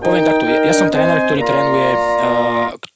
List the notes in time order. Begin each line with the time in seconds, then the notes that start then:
0.00 D#4 A#4 G5
0.45 A#4 D#5
0.70 D4
0.91 C4 C5 G#5
1.35 A#3 F4 D5 A#5